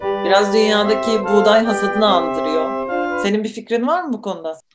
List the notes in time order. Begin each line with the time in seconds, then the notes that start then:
0.00 G3 G4 B4 D5
0.80 C4 C5 E5
1.05 B3
1.21 A4 F5
1.27 A3
1.62 B3 G4 D5 G5
2.04 C4 C5 E5
2.87 D4 F4 F5
3.08 B4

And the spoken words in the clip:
Biraz dünyadaki buğday hasadını andırıyor. Senin bir fikrin var mı bu konuda?